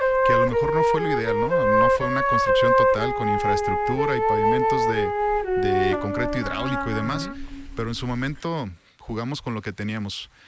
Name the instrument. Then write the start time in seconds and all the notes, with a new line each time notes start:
flute
0.00 C5
0.51 A#4
0.95 G#4
1.24 A#4
1.49 C5
1.99 C#5
2.46 C5
2.97 G#4
3.96 A4
4.93 G#4
5.43 F#4
5.92 D4
6.41 C#4